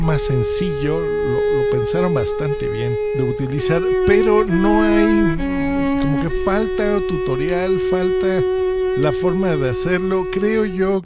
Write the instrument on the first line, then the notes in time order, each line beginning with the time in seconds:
viola
0.02 G#4
3.58 F#4
4.48 E4
5.37 C#4
6.27 F#4